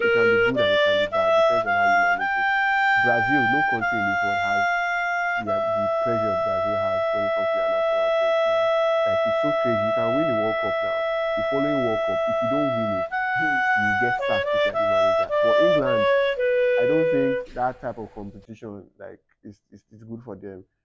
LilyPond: \new Staff \with { instrumentName = "clarinet" } { \time 4/4 \tempo 4 = 110 ais'4 d''4 e''4 f''4 | g''2. f''4~ | f''2 e''2~ | e''1~ |
e''1~ | e''1 | fis''2 cis''8 d''8 e''4 | d''4 cis''4 b'2 | }